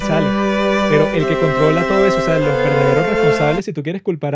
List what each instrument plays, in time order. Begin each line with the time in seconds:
0.00 cello G3, viola G4, violin B4 D5
1.17 cello C4, violin C5 E5
2.40 cello B3, viola A4, violin F5
2.97 cello A3